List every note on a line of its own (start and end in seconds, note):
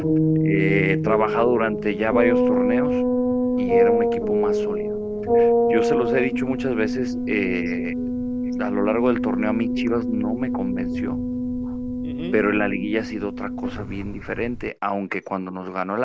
0.00 1.04 D#3
1.04 2.10 G#3
2.11 3.67 B3
3.67 4.20 A#3
4.21 5.26 G#3
5.26 6.31 A#3
6.31 13.67 B3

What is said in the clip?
eh, trabajado durante ya varios torneos y era un equipo más sólido. Yo se los he dicho muchas veces, eh, a lo largo del torneo a mí Chivas no me convenció, pero en la liguilla ha sido otra cosa bien diferente, aunque cuando nos ganó el